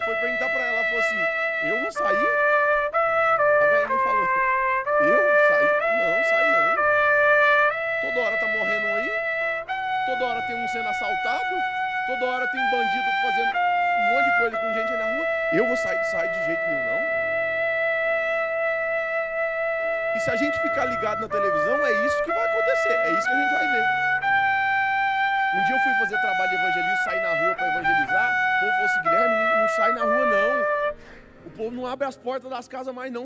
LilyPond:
\new Staff \with { instrumentName = "trumpet" } { \time 4/4 \tempo 4 = 62 e''2 d''4 e''8 d''8 | c''4 d''4 e''4 d''4 | e''2 fis''2~ | fis''4 g''4 f''4 e''4~ |
e''1~ | e''2 d''4 e''4 | fis''4 g''2 fis''4 | e''8 fis''16 g''16 fis''4 e''4 d''4 | }